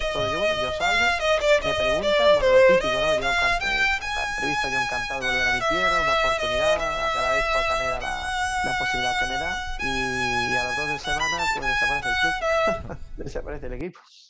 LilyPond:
\new Staff \with { instrumentName = "violin" } { \time 4/4 \tempo 4 = 150 dis''2 f''4 dis''8 d''8 | dis''4 d''4 c''4 dis''4 | f''4 g''4 gis''2~ | gis''4 fis''4 e''2 |
dis''4 e''2. | fis''1~ | fis''8 gis''2. fis''8 | b''8 a''8 gis''4 fis''4 e''4 | }